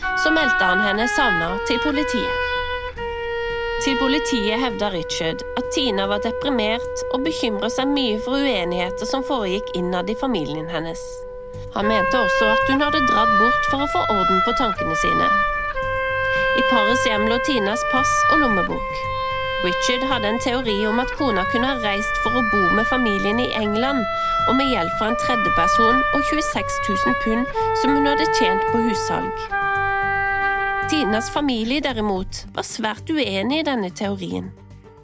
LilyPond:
\new Staff \with { instrumentName = "oboe" } { \time 4/4 \tempo 4 = 61 fis'4 gis'8 ais'8 b'4 ais'4~ | ais'4 b'2.~ | b'1 | c''4 d''4 e''4 d''4 |
c''2 d''4 c''4~ | c''4 b'8 cis''8 d''2 | e''4. d''4. cis''4 | a'2 g'2 | }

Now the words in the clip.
så meldte han henne savna til politiet. Til politiet hevda Richard at Tina var deprimert og bekymra seg mye for uenigheter som foregikk innad i familien hennes. Han mente også at hun hadde dratt bort for å få orden på tankene sine. I parets hjem lå Tinas pass og lommebok. Richard hadde en teori om at kona kunne ha reist for å bo med familien i England, og med hjelp fra en tredjeperson og 26 000 pund som hun hadde tjent på hussalg. Tinas familie derimot var svært uenig i denne teorien.